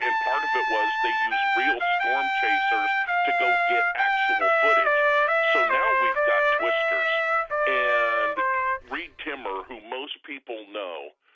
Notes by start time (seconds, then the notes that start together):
0.00 A5
1.30 G5
1.79 F5
2.00 G5
3.07 F5
3.97 G5
4.40 E5
4.84 D5
5.27 E5
5.69 C5
6.14 D5
6.59 E5
7.50 D5
8.36 C5